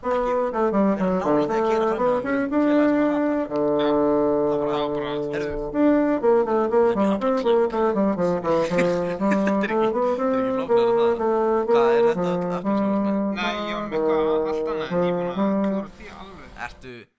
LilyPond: \new Staff \with { instrumentName = "bassoon" } { \time 4/4 \tempo 4 = 121 b4 a8 g8 fis8 d8 a4 | b8 cis'8 d'2 d4~ | d2.~ d8 d'8~ | d'8 ais8 a8 ais8 g8 c'8 ais8 a8 |
g8 f8 e8 f4 g4 a8 | b8 c'4 ais4 a4 ais8~ | ais8 f4 g4. gis4 | dis2 f4 g4 | }